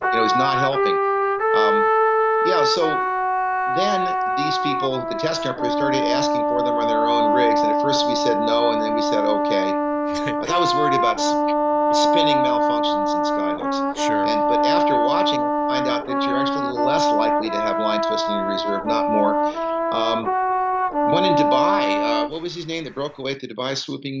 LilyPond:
\new Staff \with { instrumentName = "trombone" } { \time 4/4 \tempo 4 = 86 fis'4 g'4 a'2 | fis'2. e'4 | d'1~ | d'2. f'4 |
d'2.~ d'8 cis'8 | d'2. cis'4 | d'4 e'2 d'4 | e'4 fis'4 d'2 | }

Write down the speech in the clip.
You know, it's not helping. Um, yeah, so then these people, the test jumpers, started asking for them on their own rigs. And at first we said no, and then we said okay. I was worried about spinning malfunctions and skyhooks. Sure. And but after watching, I find out that you're actually less likely to have line twisting in your reserve, not more. Um, one in Dubai, uh, what was his name that broke away at the Dubai swooping